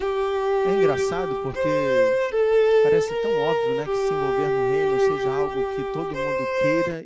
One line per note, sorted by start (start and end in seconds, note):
0.00 1.53 G4
1.55 2.31 C5
2.31 3.08 A4
3.08 3.85 A#4
3.85 6.14 G4
6.14 6.90 C5